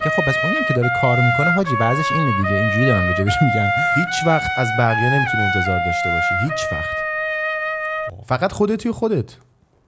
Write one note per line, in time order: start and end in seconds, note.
0.00 0.80 D#5
0.81 1.62 F5
1.64 2.43 C#5
2.43 3.24 D#5
3.26 4.06 F5
4.06 4.87 F#5
4.88 5.26 G#5
5.26 5.65 F#5
5.65 6.46 F5
6.49 8.10 D#5